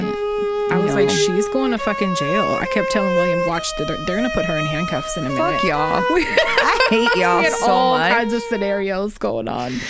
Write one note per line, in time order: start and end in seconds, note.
0.00 1.76 G#4
1.77 2.63 C#5
2.63 3.51 C5
3.53 5.29 D#5
5.29 5.73 C#5
5.74 6.18 B4
6.18 8.83 A#4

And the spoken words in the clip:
point. I was like, "She's going to fucking jail." I kept telling William, "Watch, they're, they're gonna put her in handcuffs in a minute." Fuck y'all. We, I hate y'all we had so all much. kinds of scenarios going on.